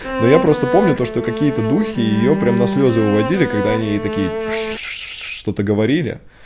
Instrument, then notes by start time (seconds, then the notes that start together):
cello
0.04 C4
0.47 B3
0.98 A3
1.94 G3
2.86 C4
3.34 B3
3.80 A3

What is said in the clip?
но я просто помню то, что какие-то духи ее прям на слезы уводили, когда они ей такие что-то говорили.